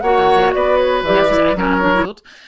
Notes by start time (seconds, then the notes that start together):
0.00 A#3 F#4 C#5 F#5
0.53 B3 B4 D5
0.77 C#5
1.02 E3 G4 D5
1.28 E4
1.55 F#3 C#4 A#4 C#5
1.80 D4
1.93 E4